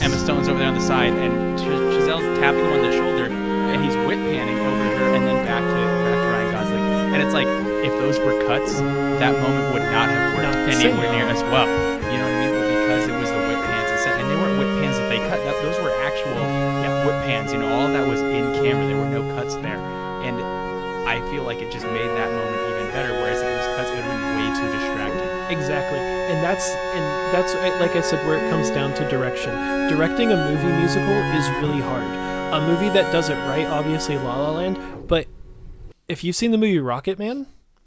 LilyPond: <<
  \new Staff \with { instrumentName = "violin" } { \time 4/4 \tempo 4 = 55 f'4. g'8 gis'4 ais'4 | c''4 cis''4 dis''8 cis''8 c''4 | f''2~ f''8 fis''8 gis''8 fis''8 | f''4 dis''2 f''4~ |
f''2 fis''2~ | fis''4 gis''2 a''4~ | a''2. gis''8 fis''8 | gis''4 fis''2. | }
  \new Staff \with { instrumentName = "violin" } { \time 4/4 c'2 f'4 dis'4~ | dis'4 gis'4 ais'4 gis'4~ | gis'2 ais'4 c''4 | cis''2 c''4 cis''4 |
gis'2 ais'2 | cis''4 dis''4 cis''2~ | cis''1~ | cis''8 b'8 ais'2. | }
  \new Staff \with { instrumentName = "cello" } { \time 4/4 gis4. ais8 c'4 ais4 | gis8 c'8 f'4 dis'2 | cis'4 f'8 dis'8 cis'4 dis'4 | cis'8 f'8 ais'4 gis'2 |
cis'1 | fis'2 f'4 fis'4~ | fis'1 | f'4 cis'2. | }
  \new Staff \with { instrumentName = "double bass" } { \time 4/4 f2. g4 | gis8 g8 f4 g4 gis4 | cis4 cis'8 c'8 ais4 gis4 | ais8 gis8 g4 gis4 cis4 |
cis'4 cis4 fis2 | ais4 b4 cis'4 fis4~ | fis4. gis8 a8 b8 cis'4 | cis4 fis2. | }
>>